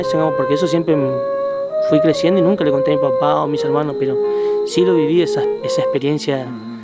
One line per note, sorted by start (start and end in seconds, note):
0.01 0.87 C5
0.87 1.69 C#5
1.69 2.12 D#5
2.13 2.55 C#5
2.56 3.42 C5
3.42 3.85 A#4
3.87 4.70 G#4
4.70 5.13 A#4
5.15 5.58 G#4
5.60 5.97 C5